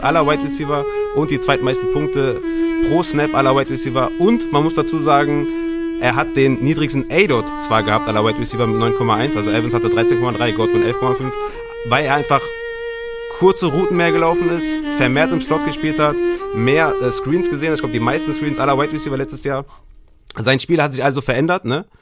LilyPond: \new Staff \with { instrumentName = "viola" } { \time 4/4 \tempo 4 = 99 cis'4 gis'4 fis'2 | e'4 dis'4 e'2~ | e'1 | d'2 g'4 dis'4 |
f'4 dis'8 f'8 g'8 gis'8 ais'4~ | ais'2~ ais'8 gis'8 g'8 f'8 | dis'8 d'8 c'8 d'8 dis'8 f'8 g'4~ | g'8 f'8 dis'2. | }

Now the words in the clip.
aller Wide Receiver und die zweitmeisten Punkte pro Snap aller Wide Receiver. Und man muss dazu sagen, er hat den niedrigsten A-Dot zwar gehabt, aller Wide Receiver mit 9,1, also Evans hatte 13,3, Godwin 11,5, weil er einfach kurze Routen mehr gelaufen ist, vermehrt im Slot gespielt hat, mehr äh, Screens gesehen hat. Ich glaube, die meisten Screens aller Wide Receiver letztes Jahr. Sein Spiel hat sich also verändert, ne?